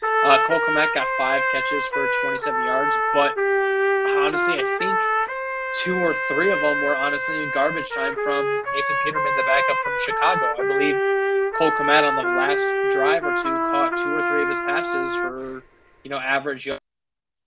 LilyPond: \new Staff \with { instrumentName = "trumpet" } { \time 4/4 \tempo 4 = 125 a'4 ais'4 c''2 | b'4 a'2 g'4~ | g'4 f'8 g'8 a'4 c''4~ | c''1~ |
c''8 ais'8 gis'4 cis''4 c''4~ | c''8 b'8 a'4 g'2 | a'4. f'8 g'4. f'8 | e'4 f'2. | }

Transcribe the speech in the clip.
Uh, Cole Kmet got five catches for 27 yards, but honestly, I think two or three of them were honestly in garbage time from Nathan Peterman, the backup from Chicago. I believe Cole Kmet on the last drive or two caught two or three of his passes for, you know, average.